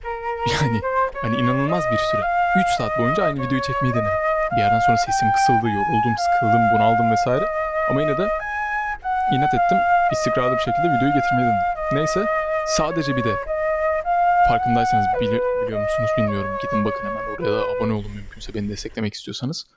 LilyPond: \new Staff \with { instrumentName = "flute" } { \time 4/4 \tempo 4 = 107 ais'4. c''8 cis''4 dis''4 | f''4 dis''4 cis''4 dis''4 | f''4 g''4 gis''4 f''4~ | f''4 dis''2 gis''4 |
fis''4 f''4 dis''4 f''4~ | f''4 dis''2 cis''4 | dis''4 f''4 fis''4 b'4 | dis''4 cis''2 b'4 | }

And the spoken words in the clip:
Yani hani inanılmaz bir süre. 3 saat boyunca aynı videoyu çekmeyi denedim. Bir yerden sonra sesim kısıldı, yoruldum, sıkıldım, bunaldım vesaire. Ama yine de inat ettim. istikrarlı bir şekilde videoyu getirmeyi denedim. Neyse sadece bir de farkındaysanız bili- biliyor musunuz bilmiyorum. Gidin bakın hemen oraya da abone olun mümkünse beni desteklemek istiyorsanız.